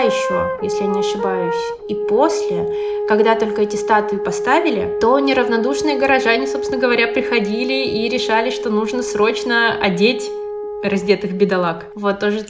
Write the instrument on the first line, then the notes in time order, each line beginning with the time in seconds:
horn
0.00 C5
0.59 G#4
1.19 A#4
1.78 G#4